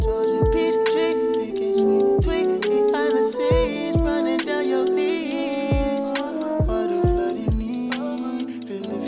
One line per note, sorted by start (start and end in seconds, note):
0.00 1.48 A4
1.49 2.22 G4
2.22 2.59 F#4
2.59 2.96 G#4
2.96 3.33 A4
3.33 3.70 B4
3.70 4.44 E4
4.45 5.18 F#4
5.18 6.29 C#4
6.30 6.65 D#4
6.65 7.39 F4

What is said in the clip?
Georgia peach tree. Picking sweet tweet behind the scenes, running down your knees. Water flooding me, feeling,